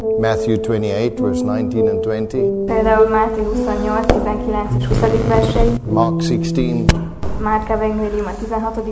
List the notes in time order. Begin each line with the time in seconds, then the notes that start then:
0.00 A3
1.17 B3
1.75 A3
2.36 G3
2.93 A3
3.52 B3
4.69 B2
5.88 E3